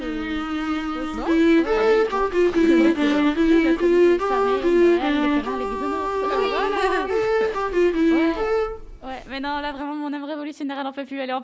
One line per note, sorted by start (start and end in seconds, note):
0.00 1.25 D#4
1.26 1.65 E4
1.65 2.07 A4
2.10 2.31 G4
2.31 2.52 F4
2.53 2.95 E4
2.95 3.35 D4
3.35 3.77 E4
3.79 4.19 F4
4.19 4.61 G4
4.62 5.00 F4
5.00 5.42 D4
5.44 7.09 G4
7.09 7.51 A4
7.54 7.72 G4
7.72 7.93 F4
7.93 8.35 E4
8.35 8.77 A4